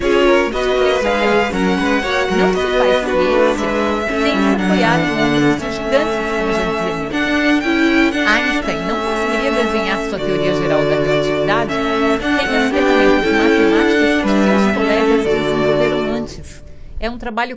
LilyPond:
<<
  \new Staff \with { instrumentName = "violin" } { \time 4/4 \tempo 4 = 118 cis''4 dis''4 f''4 fis''4~ | fis''4 dis''4 b'4 e''4~ | e''4 fis''2 e''4~ | e''2 fis''4 g''4 |
fis''4 e''2. | d''2. e''4 | fis''4 g''2 fis''4 | e''2 d''2 | }
  \new Staff \with { instrumentName = "violin" } { \time 4/4 gis'8 ais'8 b'2 ais'8 b'8 | cis''8 ais'8 b'4 fis'4 b'4 | a'1~ | a'1~ |
a'1~ | a'1~ | a'4 g'4 a'2 | b'4 a'2. | }
  \new Staff \with { instrumentName = "viola" } { \time 4/4 f'4 fis'4 gis'4 cis'4 | fis'2 d'2 | cis'4 d'2 cis'4~ | cis'2 d'4 e'4 |
d'4 cis'2. | fis'2. cis'4 | d'8 c'8 d'4 e'4. d'8~ | d'8 cis'16 b16 cis'4 fis'2 | }
  \new Staff \with { instrumentName = "cello" } { \time 4/4 cis'4 b8 ais8 gis4 fis8 gis8 | ais8 fis8 b4. a8 gis4 | a8 g8 fis8 e8 d4 a4~ | a2 d'4 cis'4 |
d'4 a2. | d2. a4 | d'8 a8 b4 cis'4 d'4 | g4 a4 d2 | }
>>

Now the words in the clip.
que eu descobri isso aí antes. Não se faz ciência sem se apoiar em ombros de gigantes, como já dizia Newton. Einstein não conseguiria desenhar sua teoria geral da relatividade sem as ferramentas matemáticas que os seus colegas desenvolveram antes. É um trabalho